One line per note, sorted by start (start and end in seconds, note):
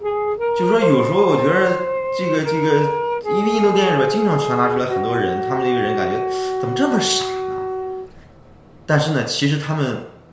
0.00 0.37 G#4
0.37 0.77 A#4
0.80 2.42 C5
2.43 3.21 A#4
3.21 4.83 G#4
4.84 8.09 F#4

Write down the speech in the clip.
就是说有时候我觉得这个这个，因为印度电影里边经常传达出来很多人，他们这个人感觉怎么这么傻呢？但是呢，其实他们